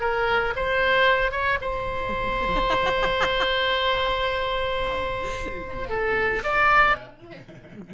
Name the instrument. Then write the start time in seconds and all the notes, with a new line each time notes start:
oboe
0.00 A#4
0.56 C5
1.31 C#5
1.61 C5
5.89 A4
6.43 D5